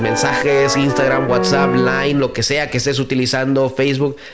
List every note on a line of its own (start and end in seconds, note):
0.00 0.41 B3
0.00 0.44 D4
0.00 0.43 B4
0.00 0.43 G5
0.41 0.83 A#3
0.41 0.86 C#4
0.41 0.83 C#5
0.41 0.64 F#5
0.64 0.85 E5
0.83 1.26 B3
0.83 1.06 D4
0.83 1.04 F#4
0.83 1.28 D5
1.06 1.26 E4
1.06 1.27 G#4
1.26 2.11 F#3
1.26 2.10 F#4
1.26 2.11 A#4
1.26 2.12 C#5